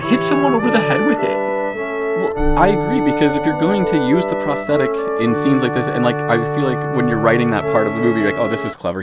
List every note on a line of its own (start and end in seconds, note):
0.00 0.58 E3
0.00 0.59 E4
0.00 0.60 G4
0.00 0.58 C#5
0.58 1.17 F#3
0.58 1.75 D4
0.58 1.19 A4
0.58 1.16 D5
1.17 1.73 G3
1.17 1.74 B4
1.17 2.34 E5
1.73 2.31 A3
1.73 2.32 C#4
1.73 3.49 A4
2.32 2.92 D3
2.32 4.65 D4
2.32 4.10 F#5
2.92 3.20 D4
3.20 3.49 C#4
3.50 3.79 B3
3.50 4.67 B4
3.81 4.08 A3
4.08 4.66 G3
4.08 4.97 E5
4.65 5.26 A3
4.65 5.24 C#4
4.65 8.42 A4
4.97 7.58 D5
5.25 7.58 D3
5.25 7.58 F#4
7.58 8.73 A3
7.58 8.73 C#4
7.58 8.73 E5
8.42 8.72 G#4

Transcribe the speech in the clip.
Hit someone over the head with it. Well, I agree because if you're going to use the prosthetic in scenes like this, and like I feel like when you're writing that part of the movie, you're like, oh, this is clever.